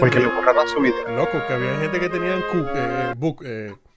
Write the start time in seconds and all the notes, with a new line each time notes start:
0.00 C#4 F4 G#4 C#5
0.26 C4
0.50 A#3 A#4
0.79 C5
1.04 A#4 C#5 F5
1.32 G#3
1.56 G3 D#5
2.07 G#3 G#4 C5
2.62 C#4 C#5 F5
2.88 C5